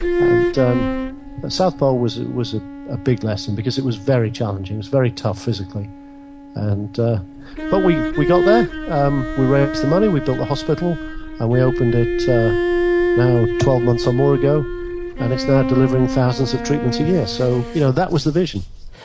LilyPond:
\new Staff \with { instrumentName = "viola" } { \time 4/4 \tempo 4 = 107 f'4 c'4 cis'2~ | cis'1~ | cis'1~ | cis'4. dis'4 f'4 dis'8~ |
dis'1~ | dis'8 f'2.~ f'8~ | f'2. c'4~ | c'4 ais2. | }